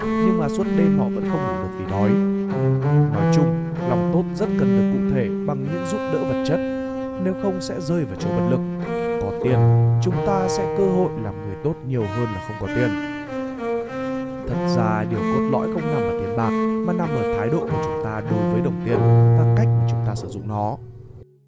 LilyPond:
\new Staff \with { instrumentName = "double bass" } { \time 4/4 \tempo 4 = 95 a4 g4 fis4 g4 | c8 d8 e4 f4 g4~ | g4 c'2.~ | c'4 f4 ais4 ais,4 |
dis2. dis'4 | d'4 c'8 ais8 c'4 f4 | a4 ais4 a4 ais4 | dis4 f4 ais,2 | }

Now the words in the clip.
nhưng mà suốt đêm họ vẫn không ngủ được vì đói. Nói chung, lòng tốt rất cần được cụ thể bằng những giúp đỡ vật chất, nếu không sẽ rơi vào chỗ bất lực. Có tiền, chúng ta sẽ cơ hội làm người tốt nhiều hơn là không có tiền. Thật ra điều cốt lõi không nằm ở tiền bạc mà nằm ở thái độ của chúng ta đối với đồng tiền và cách mà chúng ta sử dụng nó